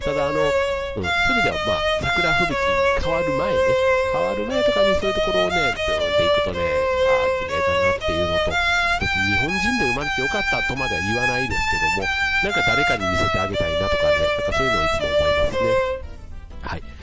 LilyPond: \new Staff \with { instrumentName = "violin" } { \time 4/4 \tempo 4 = 120 cis''2 f''4 dis''4 | f''4 cis''4 c''2~ | c''4 d''4 dis''4 f''8 dis''8 | d''4 c''2 cis''4 |
dis''4 f''4 g''4 gis''4 | g''4. gis''4. a''4 | g''4 f''4 e''4 d''4~ | d''4 e''4 d''4 c''4 | }